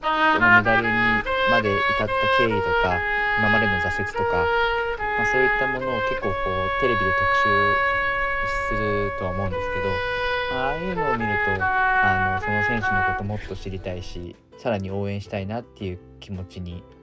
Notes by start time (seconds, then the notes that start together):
0.02 D#4
0.39 F4
0.65 G4
0.82 G#4
1.25 C5
1.63 C#5
2.07 C5
2.49 A#4
2.89 G#4
4.14 A#4
4.98 G#4
5.79 C5
6.21 C#5
9.51 B4
10.96 A4
11.19 G#4
11.59 F#4
12.41 G#4
12.81 F#4